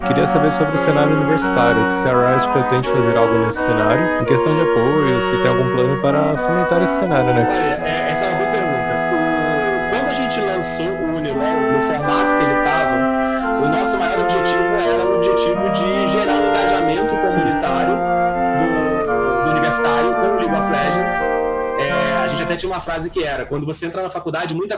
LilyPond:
<<
  \new Staff \with { instrumentName = "flute" } { \time 4/4 \tempo 4 = 85 fis'4 gis'4 ais'4 b'4 | cis''4 dis''4 cis''2~ | cis''8 dis''16 e''16 dis''8 e''8 fis''4 e''4~ | e''1~ |
e''4 d''4 e''4 f''4~ | f''4 d''4 dis''4 f''4 | g''4 f''4. dis''8 d''4~ | d''2 c''2 | }
  \new Staff \with { instrumentName = "oboe" } { \time 4/4 cis'2 fis'4 e'8 dis'8 | cis'4 fis'8 gis'8 ais'2~ | ais'4 fis'4 b'8 a'8 gis'4~ | gis'1 |
a'4 g'2 f'4 | a'4 ais'2.~ | ais'2 a'4 f'4~ | f'4 g'2 f'4 | }
  \new Staff \with { instrumentName = "clarinet" } { \time 4/4 ais4 cis'2 b4 | fis'8 e'8 dis'4 f'4 fis'4~ | fis'8 cis'8 b8 cis'8 dis'4 b4~ | b1 |
c'4 d'4 c'2 | f'2 ais8 c'8 d'4 | dis'8 d'8 c'8 ais8 c'4 ais4~ | ais2. a4 | }
  \new Staff \with { instrumentName = "bassoon" } { \time 4/4 fis4 f4 fis4 gis4 | ais4 b4 ais4 fis4~ | fis4 b4 b,4 e4~ | e1 |
a4 b4 c'4 a4 | f4 ais4 g4 d4 | dis4 f2 ais,4 | ais8 a8 g8 f8 dis4 f4 | }
>>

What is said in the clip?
Queria saber sobre o cenário universitário, que se a Riot pretende fazer algo nesse cenário, em questão de apoio, se tem algum plano para fomentar esse cenário, né? Olha, é, essa é uma boa pergunta. O, quando a gente lançou o Unilol, no formato que ele estava, o nosso maior objetivo era um objetivo de gerar um engajamento comunitário do, do universitário com o League of Legends, é, a gente até tinha uma frase que era: quando você entra na faculdade, muita